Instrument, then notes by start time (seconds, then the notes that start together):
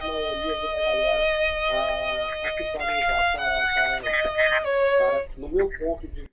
violin
0.00 D#5
2.79 F5
3.37 F#5
4.03 D#5
4.64 C#5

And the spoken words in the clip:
a maioria aí da galera a, a se planejar para, para, para, no meu ponto de